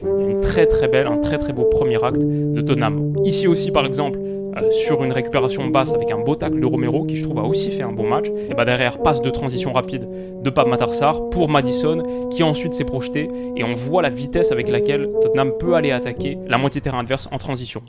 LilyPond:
\new Staff \with { instrumentName = "tuba" } { \time 4/4 \tempo 4 = 115 g4 a4 d'4 a4 | d2 g2~ | g8. a8 ais4 g8 dis8 ais8.~ | ais16 dis2 g4 gis8.~ |
gis16 cis'4 ais4 fis4.~ fis16~ | fis16 ais2 b4.~ b16~ | b2.~ b8 a8 | gis4 a4 b4 fis4 | }